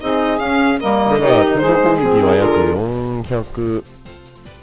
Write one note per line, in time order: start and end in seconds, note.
0.00 0.39 C4
0.00 0.38 D#4
0.00 0.79 G#4
0.00 0.39 D#5
0.38 0.78 C#4
0.38 0.79 C#4
0.38 0.79 F5
0.79 1.19 G3
0.79 1.18 A#3
0.79 1.19 A#4
0.79 1.57 D#5
1.18 1.59 D#3
1.18 1.98 D#4
1.18 1.59 G4
1.57 2.01 G#3
1.57 2.79 G#4
1.57 1.97 C5
1.99 2.20 F3
1.99 2.37 C4
1.99 2.38 G#4
2.20 2.40 D#3
2.37 2.80 D3
2.37 2.77 F4
2.37 2.78 A#4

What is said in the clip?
で、まあ、通常攻撃は約400